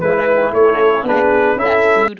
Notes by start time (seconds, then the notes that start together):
0.00 G#3 E4 B4
0.52 A3 A4 C#5
1.03 B3 D4 G#4 B4
1.55 C#4 E4 A4 E5